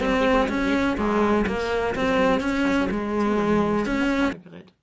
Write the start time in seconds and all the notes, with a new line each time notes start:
0.00 C4
0.48 C#4
0.97 G#3
1.46 A#3
1.95 C4
2.40 C#4
2.90 G#3
3.86 C#4